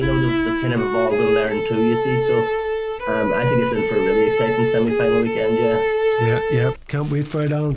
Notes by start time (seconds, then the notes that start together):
0.01 E4
0.76 F#4
1.10 G#4
1.49 A4
2.99 B4
3.74 A4
4.88 G#4
5.25 A4